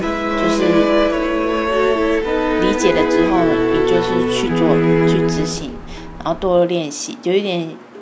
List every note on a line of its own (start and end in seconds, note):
0.00 1.11 G#3
0.00 1.68 E4
0.00 1.67 B4
0.00 0.57 E5
0.60 1.11 D5
1.11 2.22 A3
1.11 2.22 C#5
1.69 1.94 F#4
1.69 2.80 A4
1.94 2.22 E4
2.23 3.34 B3
2.23 2.78 D#4
2.23 3.35 B4
2.78 3.89 E4
2.78 3.34 G#4
3.34 4.45 B2
3.34 4.46 F#4
3.34 4.48 A4
3.90 5.56 B3
4.46 5.57 E3
4.46 5.58 E4
4.46 5.59 G#4